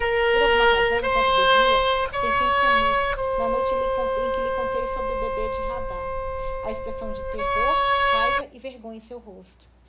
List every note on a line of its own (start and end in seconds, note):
0.00 1.02 A#4
1.02 2.08 C5
2.12 3.16 C#5
3.16 7.37 C5
7.37 8.41 C#5